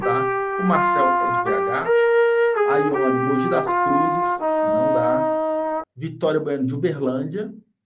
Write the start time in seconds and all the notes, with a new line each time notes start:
0.01 G4
0.73 F4
1.45 G4
1.85 A#4
2.55 G#4
2.94 G4
3.66 F4
4.40 D#4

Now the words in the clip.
dá. O Marcel é de BH. A Ione, Mogi das Cruzes, não dá. Vitória Bueno de Uberlândia,